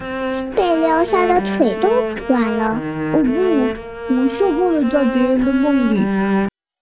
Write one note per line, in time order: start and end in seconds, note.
0.00 0.51 C4
0.57 1.08 A#3
1.08 1.35 A3
1.38 1.62 G3
1.62 2.16 A3
2.19 2.71 A#3
2.71 3.25 D#3
3.26 3.75 A3
3.75 4.82 A#3
4.82 5.36 C4
5.42 5.95 C#4
5.95 6.49 G3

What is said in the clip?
贝里奥吓得腿都软了。哦不，我受够了在别人的梦里。